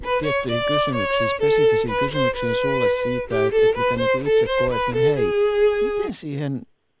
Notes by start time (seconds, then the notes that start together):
0.03 B4
0.22 C#5
0.48 D5
0.92 C#5
1.39 A4
1.87 B4
2.13 C5
2.33 B4
3.30 G4
3.51 A4
3.74 B4
3.96 C5
4.25 A4
4.46 C5
4.70 B4
4.93 A4
5.15 G#4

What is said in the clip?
tiettyihin kysymyksiin, spesifisiin kysymyksiin sulle siitä, että, että miten niin kuin itse koet, niin hei, miten siihen,